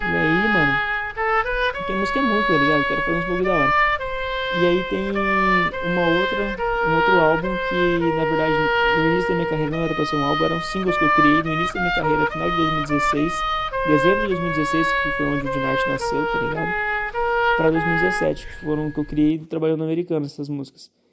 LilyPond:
\new Staff \with { instrumentName = "oboe" } { \time 4/4 \tempo 4 = 105 gis'2 a'8 b'8 cis''4~ | cis''2 d''4 c''4~ | c''4 d''4 c''4. ais'8~ | ais'4 c''4 ais'2~ |
ais'4 dis''2 d''4 | dis''8 f''8 ais'8 dis''4 d''8 dis''4 | c''4 cis''2 c''4 | ais'4 gis'4 ais'4 gis'4 | }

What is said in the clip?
E aí, mano, porque música é música, tá ligado? Quero fazer uns bagulho da hora. E aí tem uma outra, um outro álbum que, na verdade, no início da minha carreira não era para ser um álbum, eram singles que eu criei no início da minha carreira, final de 2016, dezembro de 2016, que foi onde o Dinarte nasceu, tá ligado? Para 2017, que foram que eu criei trabalhando no americano essas músicas.